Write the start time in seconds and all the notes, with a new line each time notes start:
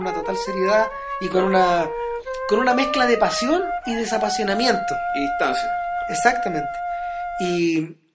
0.00 G#4
0.22 A#4
0.45 C5
0.89 C#5
1.37 C5
1.76 A#4
2.25 C5
2.68 D5
3.12 D#5
3.58 F5
3.81 F#5
3.90 G#5
4.04 F#5
4.48 F5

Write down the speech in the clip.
una total seriedad y con una, con una mezcla de pasión y desapasionamiento. Y distancia. Exactamente. Y